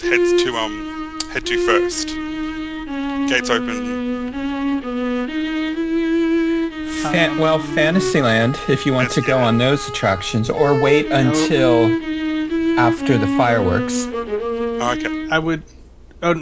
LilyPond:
\new Staff \with { instrumentName = "viola" } { \time 4/4 \tempo 4 = 125 f'4 dis'2 f'4 | dis'2 cis'4 b4~ | b4 cis'4 b4 dis'4 | e'2 dis'2 |
e'8 fis'8 gis'2.~ | gis'2 a'4 dis'4 | e'4 dis'4 e'4 cis'4 | b4. ais16 gis16 ais4 dis'4 | }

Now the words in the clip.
head to? Um, head to first. Gates open. Fa- well, Fantasyland, if you want to go Yeah. on those attractions, or wait until after the fireworks. Oh, okay, I would. Oh